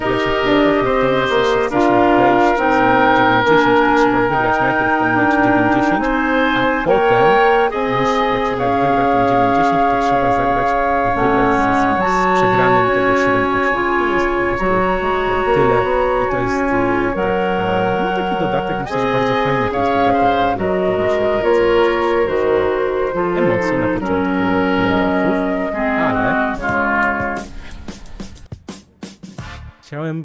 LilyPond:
<<
  \new Staff \with { instrumentName = "flute" } { \time 4/4 \tempo 4 = 70 dis''2 f''4 g''4 | gis''4 g''2 gis''4 | g''4 gis''4 f''2~ | f''4 fis''4 a''4 gis''4~ |
gis''4 ais''2 gis''4 | fis''2 gis''4 f''4 | dis''4 cis''4 c''2 | ais'4 dis''2 cis''4 | }
  \new Staff \with { instrumentName = "oboe" } { \time 4/4 ais'4 c''4 ais'2~ | ais'2. c''4 | cis''4 dis''4 cis''2~ | cis''1~ |
cis''1~ | cis''2 dis''4 cis''8 c''8 | ais'2. a'4 | ais'2 gis'8 fis'8 f'4 | }
  \new Staff \with { instrumentName = "clarinet" } { \time 4/4 g'2 f'4 dis'4 | d'4 dis'2. | ais'4 gis'2.~ | gis'4 cis'4 fis'2 |
f'4 fis'2~ fis'8 f'8 | ais'2 gis'2 | fis'4 f'4 fis'4 f'8 dis'8 | cis'2 c'4 gis4 | }
  \new Staff \with { instrumentName = "bassoon" } { \time 4/4 dis'8 d'8 c'8 ais8 d'4 c'4 | ais4 dis'4 d'4 c'4 | ais4 c'4 cis'2~ | cis'4 a8 gis8 fis4 cis'4 |
cis4 fis8 gis8 ais8 b8 cis'4 | fis2 c'4 cis'4 | fis8 gis8 ais4 dis4 f4 | fis2 gis4 cis4 | }
>>